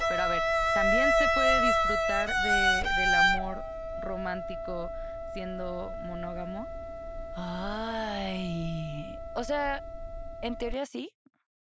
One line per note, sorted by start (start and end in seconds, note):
0.00 2.26 E5
2.26 2.83 F#5
2.85 3.38 G5
3.38 10.73 E5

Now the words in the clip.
Pero a ver, también se puede disfrutar de, del amor romántico siendo monógamo. Ay. O sea, en teoría sí,